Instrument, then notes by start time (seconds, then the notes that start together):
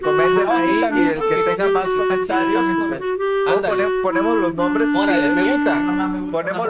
clarinet
0.01 F#4
0.46 E4
0.89 D4
1.18 A4
1.59 G4
1.81 F#4
2.28 E4
2.98 F#4
3.17 G4
3.66 F#4
4.07 E4
4.56 D4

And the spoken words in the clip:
comenten Ajá, sí, ahí también, y el que Que tenga comenten, más comentarios, pues, o pone- ponemos los nombres si Órale, quieren. me gusta. Ponemos